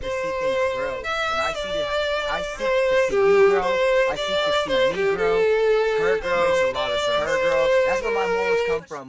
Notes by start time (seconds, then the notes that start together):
0.02 C5
1.03 E5
1.54 D5
2.58 C5
3.10 G4
3.62 C5
4.16 D5
4.67 C5
4.95 G4
5.17 A4
6.22 C5
6.74 D5
7.26 C5
8.01 A#4